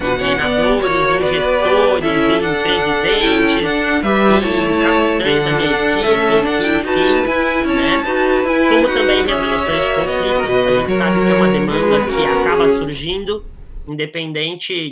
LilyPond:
<<
  \new Staff \with { instrumentName = "violin" } { \time 4/4 \tempo 4 = 149 fis''2 cis''4 d''4~ | d''4 e''4 fis''2 | g''4 fis''4 e''4 a''4~ | a''4 fis''2 e''4 |
fis''8 g''8 a''4 gis''4 a''4~ | a''4 gis''4 fis''4 e''4~ | e''4 dis''2 cis''4~ | cis''4 b'4 ais'4 gis'4 | }
  \new Staff \with { instrumentName = "violin" } { \time 4/4 b'8 cis''8 d''4 cis''4 b'4~ | b'4 a'2.~ | a'2 b'4 cis''4~ | cis''4 a'2.~ |
a'4 b'2 cis''4 | b'2. cis''4~ | cis''4. b'16 ais'16 b'4 ais'4~ | ais'4 gis'4 fis'2 | }
  \new Staff \with { instrumentName = "viola" } { \time 4/4 d'8 cis'8 b4 fis'2 | g'4 e'4 d'2 | e'4 d'4 g'4 e'4~ | e'4 d'2 a4 |
d'8 e'8 fis'4 e'2 | fis'4 e'4 fis'4 gis'4 | fis'1~ | fis'4 dis'8 cis'16 b16 cis'2 | }
  \new Staff \with { instrumentName = "cello" } { \time 4/4 b,4 b4 ais4 b4~ | b4 cis'4 d'2 | cis'4 d'4 g4 a4~ | a4 d4 d'4 cis'4 |
d'4 dis'4 e'4 cis'4 | dis'4 e'4 dis'4 cis'4 | ais4 b4 b,4 fis4~ | fis4 gis4 ais8 b8 cis'4 | }
>>